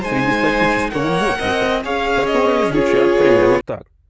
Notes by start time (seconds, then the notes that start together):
0.00 G#3 D#4 C5 G#5
0.90 A#3 A#4 C#5 F#5
1.38 C4 D#5
1.83 C#4 G#4 C#5 F5
2.26 D#5
2.72 F4 G#4 C#5
3.17 B3